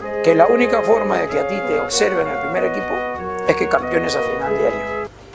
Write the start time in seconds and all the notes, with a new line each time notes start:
0.00 G#3 G#4 C5 D#5
1.27 C#4 C#5 F5
1.62 B3
1.90 A#3 F#4 F#5
2.24 F5
2.55 B3 D#5
2.88 B4
3.17 F#3 A#4 C#5
3.79 B3 B4 D#5
4.15 A#3
4.43 G#3 G#4 E5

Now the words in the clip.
que la única forma de que a ti te observen en el primer equipo es que campeones a final de año.